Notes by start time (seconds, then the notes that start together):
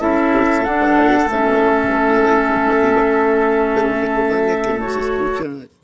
0.00 C#4 E4 A4 E5
0.64 D4 F#5
1.25 A3 C#4 E5
4.80 F#4 C#5